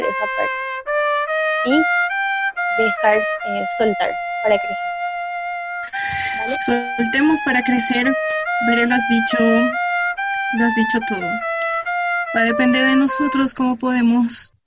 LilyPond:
\new Staff \with { instrumentName = "trumpet" } { \time 4/4 \tempo 4 = 142 c''2 d''4 dis''4 | f''4 g''4 f''4 dis''4 | f''1~ | f''2 g''2~ |
g''4 gis''4 g''4 dis''4 | f''4 g''4 dis''4 f''4 | g''4 a''4 g''8 f''8 e''4 | f''4 e''8 d''4. c''4 | }